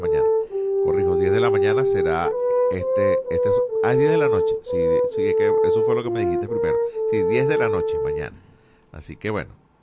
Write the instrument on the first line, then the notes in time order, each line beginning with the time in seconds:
horn
0.00 A4
0.50 G4
2.21 A4
2.31 B4
2.78 C5
3.24 B4
3.68 A4
4.66 B4
5.11 A4
6.03 F4
6.47 A#4
6.93 A4